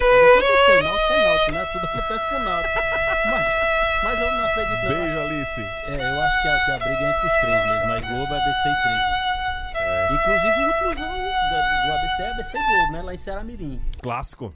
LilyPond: \new Staff \with { instrumentName = "violin" } { \time 4/4 \tempo 4 = 148 b'4 cis''4 dis''4.~ dis''16 e''16~ | e''1~ | e''1~ | e''2~ e''8. fis''4~ fis''16~ |
fis''8. e''2. fis''16~ | fis''1 | e''2. fis''4~ | fis''2. a''4 | }